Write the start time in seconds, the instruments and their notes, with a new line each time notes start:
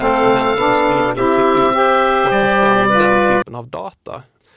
0.00 bassoon A3, saxophone C4, clarinet A4, oboe F5
0.56 bassoon B3, saxophone D4
1.15 bassoon C4, saxophone E4, clarinet G4, oboe E5
1.73 saxophone G4, clarinet C5
2.30 bassoon G3, oboe D5
2.88 saxophone F4, clarinet B4